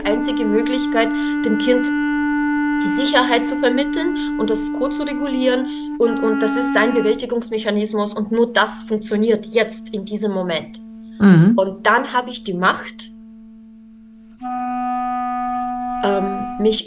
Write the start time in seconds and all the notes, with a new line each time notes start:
0.00 D4
6.00 C#4
7.19 A3
14.39 B3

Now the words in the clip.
einzige Möglichkeit, dem Kind die Sicherheit zu vermitteln und das Co zu regulieren und, und das ist sein Bewältigungsmechanismus und nur das funktioniert jetzt in diesem Moment. Mhm. Und dann habe ich die Macht, ähm, mich